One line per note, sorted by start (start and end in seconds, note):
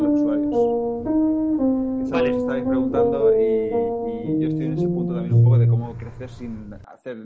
0.00 0.51 D4
0.51 1.04 A#3
1.05 1.58 D#4
1.58 2.11 C4
2.13 2.65 B3
2.65 2.91 C4
2.94 3.18 A#3
3.18 3.71 A3
3.71 4.24 A#3
4.24 4.76 D#3
4.76 5.29 F3
5.29 5.82 A#2